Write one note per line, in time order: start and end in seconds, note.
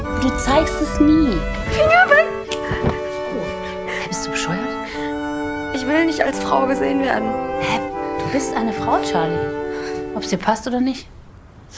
0.00 0.43 B3
0.00 0.41 D4
0.00 1.23 D5
0.00 0.83 F#5
0.41 0.83 A3
0.41 0.81 F#4
0.83 1.64 G3
0.83 1.65 B4
0.83 2.45 E5
1.24 1.42 C#5
1.42 1.62 B4
1.64 2.45 A3
1.64 2.05 A4
1.64 2.45 C#5
2.05 2.45 G4
2.45 3.26 D3
2.45 4.07 F#4
2.45 6.29 A4
2.45 4.08 D5
3.29 4.07 F#3
4.07 4.88 A3
4.07 4.89 C#4
4.07 4.88 E5
4.88 6.31 D3
4.88 7.11 D4
4.88 6.30 F#5
6.29 6.71 G3
6.29 9.53 G4
6.29 7.09 B4
6.71 7.11 F#3
7.09 7.92 E3
7.09 7.52 C4
7.09 7.90 C5
7.52 7.91 D4
7.91 8.32 D3
7.91 8.72 E4
7.91 8.31 B4
8.32 8.72 C3
8.32 10.37 A4
8.73 10.36 D3
8.73 10.36 D4
9.56 10.37 F#4